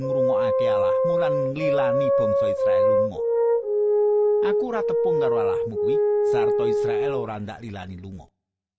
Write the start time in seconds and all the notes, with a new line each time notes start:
0.00 C5
1.57 C#5
2.57 C5
3.14 A#4
3.62 G#4
4.68 A#4
5.72 G#4